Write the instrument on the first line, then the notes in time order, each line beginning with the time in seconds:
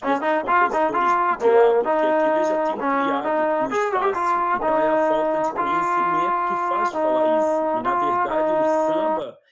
trombone
0.03 C#4
0.21 D#4
0.47 F4
0.73 D#4
0.93 F4
1.40 A#3
1.84 D#4
2.80 C#4
3.23 D#4
3.70 G#4
3.92 F#4
4.02 G4
4.14 F4
4.62 D#4
5.57 F4
6.93 D#4
7.83 F4
8.29 D#4